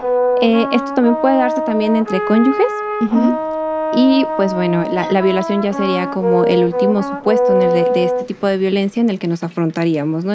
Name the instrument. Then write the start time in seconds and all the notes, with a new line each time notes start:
trombone
0.00 B3
0.50 C#4
1.01 D#4
2.05 G#4
3.13 D#4
5.16 E4
5.68 C#4
6.18 A#3
6.70 B3
6.97 C#4
7.23 B3